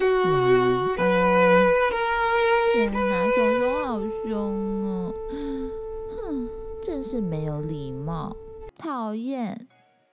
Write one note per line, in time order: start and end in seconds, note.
0.00 0.97 F#4
0.97 1.91 B4
1.91 2.88 A#4
2.93 3.87 B4
3.87 8.69 A4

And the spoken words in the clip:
晚安。天哪，熊熊好凶哦！哼，真是没有礼貌，讨厌。